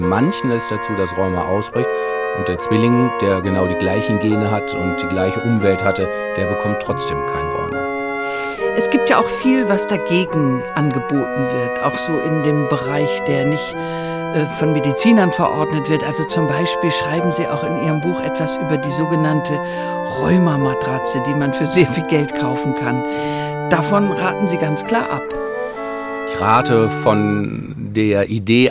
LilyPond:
<<
  \new Staff \with { instrumentName = "trumpet" } { \time 4/4 \tempo 4 = 70 cis''2 dis''4 cis''4 | dis''4 f''4 fis''8 f''8 dis''4 | cis''4 f''4 dis''8. cis''16 b'4 | cis''4 dis''2 e''4 |
g''4. a''8 ais''4 a''4 | g''2 a''2~ | a''4 g''4 fis''2 | g''4 e''8 d''8 e''4 fis''4 | }
  \new Staff \with { instrumentName = "horn" } { \time 4/4 ais'2 c''4 ais'4 | gis'2 cis''8 ais'8 c''4 | gis'2 ais'4 gis'8 b'8~ | b'8 ais'8 b'2.~ |
b'4 c''4 ais'4 c''4 | d''4 c''2.~ | c''4. ais'8 a'2 | b'4 a'2. | }
  \new Staff \with { instrumentName = "trombone" } { \time 4/4 f'2 fis'4 f'4 | dis'4 cis'2 gis'8 fis'8 | f'4 cis'4 ais4 dis'4 | fis'2. b4 |
e'4. fis'8 g'4 f'4~ | f'4 e'4 f'4 d'8 e'8 | f'4 e'4 d'2~ | d'4. cis'16 b16 cis'4 fis'4 | }
  \new Staff \with { instrumentName = "tuba" } { \time 4/4 ais2 a4 ais4 | c'4 cis'8 c'8 ais8 fis8 gis4 | cis4 cis'4 g4 gis4 | fis4 b4. a8 g8 fis8 |
e4 a4 g4 a4 | ais4 c'4 f4. g8 | a8 ais8 c'4 d'4 d4 | g4 a2 d4 | }
>>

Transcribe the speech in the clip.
manchen es dazu, dass Rheuma ausbricht. Und der Zwilling, der genau die gleichen Gene hat und die gleiche Umwelt hatte, der bekommt trotzdem kein Rheuma. Es gibt ja auch viel, was dagegen angeboten wird, auch so in dem Bereich, der nicht äh, von Medizinern verordnet wird. Also zum Beispiel schreiben Sie auch in Ihrem Buch etwas über die sogenannte Rheumamatratze, die man für sehr viel Geld kaufen kann. Davon raten Sie ganz klar ab. Ich rate von der Idee